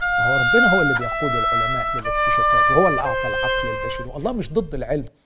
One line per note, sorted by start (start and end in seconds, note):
0.00 1.00 F5
1.00 2.02 E5
2.04 3.03 D5
3.03 4.05 C5